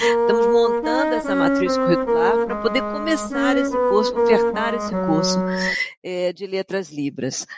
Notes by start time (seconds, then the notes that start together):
0.00 A#3
0.82 D#4
1.23 C#4
1.64 C4
2.05 A#3
2.47 G#3
3.29 C#4
3.70 B3
4.14 A#3
4.52 G#3
4.90 F#3